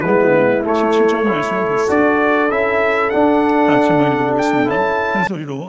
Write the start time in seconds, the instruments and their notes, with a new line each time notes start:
0.00 tuba G#3, trombone B3, horn E4, trumpet B4
0.63 trombone A3, tuba A3, trumpet C#5
1.27 trombone E4, horn A4
1.87 tuba D4, trombone F#4, trumpet D5
2.50 tuba C#4, trombone E4, trumpet E5
3.09 trombone D4, tuba D4, trumpet F#5
4.38 trumpet G5
4.64 tuba C#4, trombone E4, trumpet A5